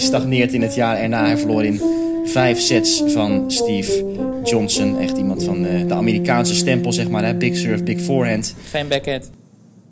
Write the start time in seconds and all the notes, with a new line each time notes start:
0.00 C4
0.57 C#4
1.17 D4
1.80 E4
2.38 F4
2.68 E4
2.97 D4
3.28 C4
3.56 A#3
3.87 G3
4.17 C4
4.43 A#3
4.75 C4
5.37 F3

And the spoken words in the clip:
stagneert in het jaar erna. Hij verloor in vijf sets van Steve Johnson. Echt iemand van eh, de Amerikaanse stempel, zeg maar. Hè? Big serve, big forehand. Geen backhand.